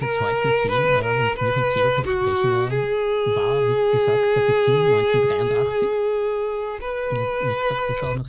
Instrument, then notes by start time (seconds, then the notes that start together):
violin
0.00 A#4
0.68 B4
1.01 A#4
1.35 B4
2.04 F#4
2.70 G#4
6.81 B4